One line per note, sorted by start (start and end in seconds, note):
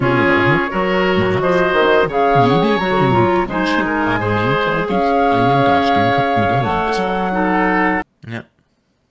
0.00 0.68 C#4
0.00 0.69 F4
0.00 0.70 G#4
0.00 1.38 C#5
0.70 1.41 F#3
0.70 2.09 F#4
0.70 1.40 A#4
1.39 1.73 F3
1.39 2.08 C5
1.39 2.09 D#5
1.73 2.07 D#3
2.08 2.78 C#3
2.08 2.79 G#4
2.08 3.48 C#5
2.08 2.47 F5
2.48 2.61 F#5
2.61 2.77 G#5
2.77 3.47 F#3
2.77 3.11 F#4
2.77 3.47 A#5
3.11 3.46 F4
3.47 4.87 G#3
3.47 4.19 D#4
3.47 3.84 C5
3.47 4.89 G#5
3.85 4.19 A#4
4.19 6.61 G#4
4.19 4.87 C5
4.87 6.62 C#4
4.87 7.32 C#5
4.87 6.63 F5
6.61 6.96 A3
6.61 7.31 A4
6.61 8.02 F#5
6.96 8.01 F#3
7.31 8.01 D#4
7.31 8.02 A4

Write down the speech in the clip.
Monat auch noch. Man hat jede europäische Armee, glaube ich, einen dastehen gehabt mit der Landesfahne. Ja.